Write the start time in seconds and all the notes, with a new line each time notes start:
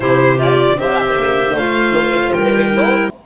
0.00 C3 E4 G4 C5
0.37 F4 D5
0.76 C4 G4 C5 E5
1.16 A#3
1.54 A3 F4 F5
2.33 G3 A#4 G5
2.72 E4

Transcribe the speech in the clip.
pueblo de Israel, sino a lo, lo que se reveló